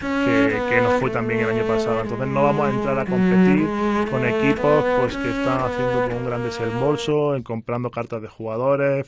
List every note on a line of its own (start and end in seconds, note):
0.01 0.50 C#4
0.50 1.01 B3
1.03 2.04 A3
2.04 3.06 G#3
3.07 3.58 F#3
3.58 4.07 G#3
4.07 4.57 A3
4.57 5.08 B3
5.11 5.59 C#4
5.59 6.10 B3
6.12 7.12 A#3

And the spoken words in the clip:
que, que nos fue también el año pasado. Entonces no vamos a entrar a competir con equipos pues que están haciendo pues, un gran desembolso, en comprando cartas de jugadores,